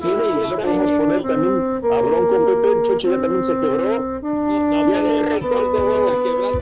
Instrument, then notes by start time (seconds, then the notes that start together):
bassoon
0.00 E4
0.64 D4
1.22 C4
1.81 A#3
3.02 C4
4.21 D4
5.40 B3